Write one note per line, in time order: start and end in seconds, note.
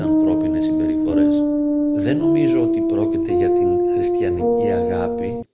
0.00 1.09 D#4
1.10 2.18 D4
2.18 3.27 E4
3.28 4.37 F4
4.38 5.42 A#3